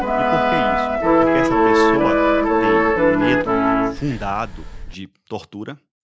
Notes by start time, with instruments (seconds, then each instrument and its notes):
0.00 bassoon G#3, clarinet B3, oboe B4, flute E5
1.01 bassoon E3, clarinet E4, oboe A4
1.25 oboe G#4
1.49 bassoon A3, oboe A4, flute C#5
1.97 bassoon G#3, oboe B4, flute D5
2.43 bassoon A3, oboe A4, flute C#5
2.94 bassoon E3, clarinet D4, flute B4
3.19 oboe G#4
3.44 bassoon A2, clarinet C#4, oboe E4, flute A4